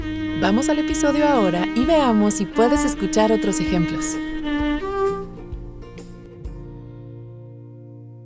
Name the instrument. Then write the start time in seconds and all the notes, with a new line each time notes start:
viola
0.00 D#4
2.54 D4
2.96 D#4
4.42 D4
4.80 G4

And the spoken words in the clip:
Vamos al episodio ahora y veamos si puedes escuchar otros ejemplos.